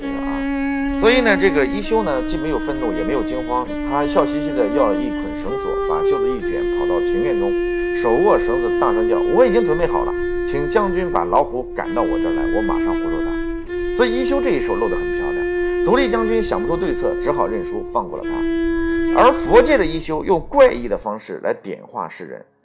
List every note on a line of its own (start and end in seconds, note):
0.00 1.82 C#4
1.83 3.64 D#4
3.66 5.47 D4
5.47 6.38 G4
6.40 11.83 F4
11.83 13.65 E4
13.67 18.21 F4
18.21 20.02 E4